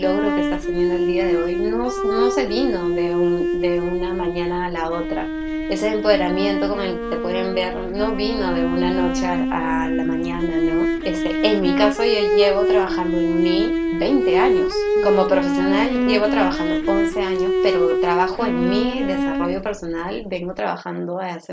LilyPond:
\new Staff \with { instrumentName = "viola" } { \time 4/4 \tempo 4 = 98 d'4 f'2 g'4 | f'1 | dis'2 d'4 ais4~ | ais4 c'2.~ |
c'4 e'4 dis'4 cis'8 gis'8~ | gis'8 fis'8 e'2 fis'4 | gis'4 cis'4 b8 cis'8 dis'8 e'8 | fis'2 b4 cis'4 | }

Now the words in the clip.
logro que estás teniendo el día de hoy no, no se vino de, un, de una mañana a la otra. Ese empoderamiento con el que te pueden ver no vino de una noche a, la mañana, ¿no? Este, en mi caso yo llevo trabajando en mí 20 años. Como profesional llevo trabajando 11 años, pero trabajo en mi desarrollo personal, vengo trabajando hace